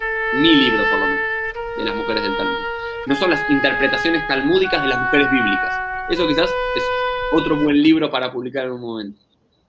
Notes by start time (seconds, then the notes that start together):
0.00 A4
1.54 A#4
3.07 G#4
4.62 F#4
6.15 B4